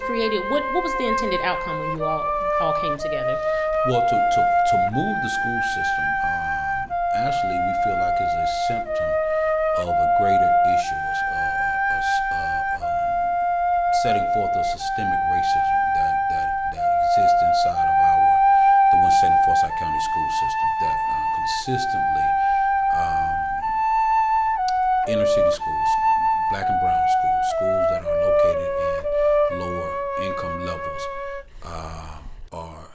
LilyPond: \new Staff \with { instrumentName = "flute" } { \time 4/4 \tempo 4 = 61 c''2 d''4 dis''4 | f''4 g''2 f''4~ | f''4 dis''4 f''4 g''4~ | g''4 f''2 g''4~ |
g''4 f''4 g''2 | a''2 g''2 | a''4 fis''8 d''8 a''4 fis''4 | e''8 d''8 cis''8 d''8 cis''2 | }